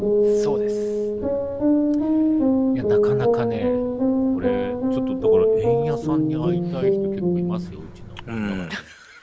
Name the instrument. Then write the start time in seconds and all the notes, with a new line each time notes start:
tuba
0.00 G#3
1.22 C#4
1.59 D4
2.00 D#4
2.39 C4
2.82 G#3
3.21 A#3
3.60 B3
3.99 C4
4.43 B3
4.81 C4
5.22 A3
5.63 A#3
6.02 D#3
6.42 F3
6.81 G3
7.20 F3